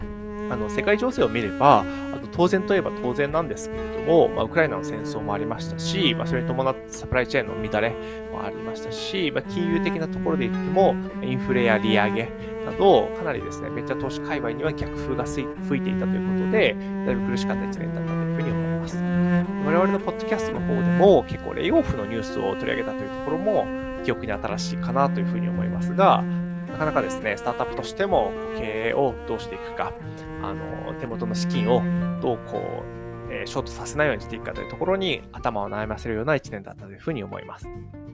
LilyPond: \new Staff \with { instrumentName = "cello" } { \time 4/4 \tempo 4 = 54 gis4 cis'4 gis4 a4 | d4 e4 a2~ | a8 g8 fis4 g4 a4 | d2 fis4 g4 |
e4 f8 g8 a8 f8 c'4~ | c'2 f2 | c'8 ais8 a4 ais4 dis4 | f4 ais,2. | }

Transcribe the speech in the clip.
あの世界情勢を見れば、あの当然といえば当然なんですけれども、まあ、ウクライナの戦争もありましたし、まあ、それに伴ってサプライチェーンの乱れもありましたし、まあ、金融的なところで言っても、インフレや利上げ など、かなりですね、ベンチャー投資界隈には逆風が吹いていたということで、だいぶ苦しかった1年だったというふうに思います。我々のポッドキャストの方でも結構レイオフのニュースを取り上げたというところも記憶に新しいかなというふうに思いますが、なかなかですね、スタートアップとしても経営をどうしていくか、あの手元の資金をどうこ う、えー、ショートさせないようにしていくかというところに頭を悩ませるような1年だったというふうに思います。